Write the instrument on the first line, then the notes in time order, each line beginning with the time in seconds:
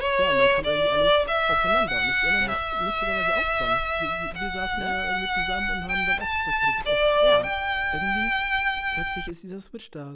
violin
0.00 C#5
0.64 D5
1.27 E5
1.87 F#5
2.48 E5
4.35 F#5
5.88 G5
6.19 A5
6.85 D5
7.43 G5